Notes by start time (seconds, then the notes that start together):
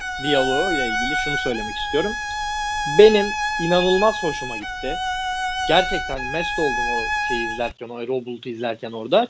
0.00 F#5
1.53 G#5
4.62 F#5
6.17 G#5